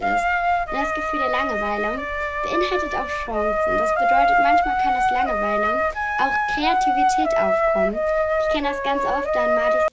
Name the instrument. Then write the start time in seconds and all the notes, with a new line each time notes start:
flute
0.01 F5
0.66 D#5
1.97 D5
3.31 D#5
3.96 F5
4.62 F#5
5.25 D#5
5.94 G#5
6.60 F#5
7.24 E5
7.92 D#5
8.60 C#5
9.25 D#5